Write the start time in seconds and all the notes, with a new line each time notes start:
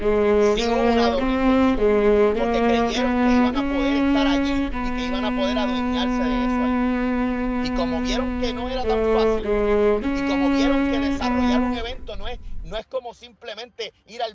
0.00 G#3
0.58 A#3
1.19 C4
1.77 G#3
2.35 A#3
2.95 B3
3.53 C#4
4.71 B3
8.83 A3
9.43 G#3
10.02 C#4
11.20 B3